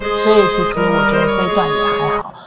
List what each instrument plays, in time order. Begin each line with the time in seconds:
0.00 bassoon G#3, clarinet G#4, oboe C5, flute D#5
0.74 bassoon G3, clarinet A#4, oboe A#4
1.12 oboe C5
1.27 oboe C#5
1.46 bassoon G#3, clarinet G#4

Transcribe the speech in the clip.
所以其实我觉得这一段也还好。